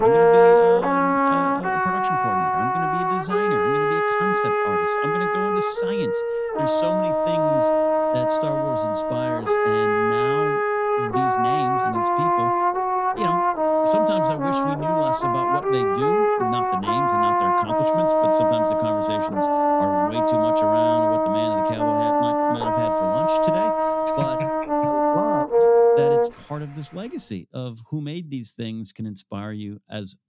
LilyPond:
\new Staff \with { instrumentName = "trombone" } { \time 4/4 \tempo 4 = 73 ais4 cis'4 fis'2 | gis'2. ais'4 | dis'2.~ dis'8 gis'8~ | gis'4. fis'4 f'4 fis'8 |
f'8 dis'4 cis'8 dis'8 f'8 g'8 gis'8 | fis'8 f'4 dis'2 d'8~ | d'8 dis'2 d'4 dis'8~ | dis'2 d'4 ais4 | }